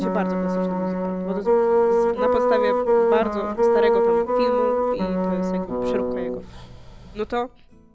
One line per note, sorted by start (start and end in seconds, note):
0.00 1.41 F#3
1.44 2.15 A#3
2.15 2.85 B3
2.85 3.20 A#3
3.20 3.55 G#3
3.56 4.25 A#3
4.25 4.95 B3
4.97 5.66 F#3
5.66 6.37 B2